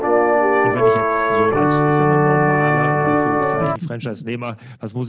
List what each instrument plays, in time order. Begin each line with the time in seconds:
0.00 tuba A#3, trombone D4, horn F4, trumpet D5
0.40 horn G4
0.74 tuba A3, trombone E4, horn A4, trumpet C#5
1.51 tuba D3, trombone F#4, trumpet D5
3.03 tuba D4
3.38 tuba C#4
3.60 trombone E4